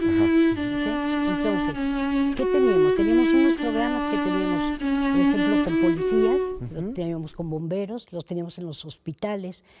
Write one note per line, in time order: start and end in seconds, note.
0.00 0.55 E4
0.55 1.74 D4
1.74 2.34 C#4
2.39 2.96 F#4
2.96 3.56 E4
3.58 4.78 D4
4.80 5.35 C#4
5.35 5.65 D4
5.68 5.97 E4
5.97 6.57 F#4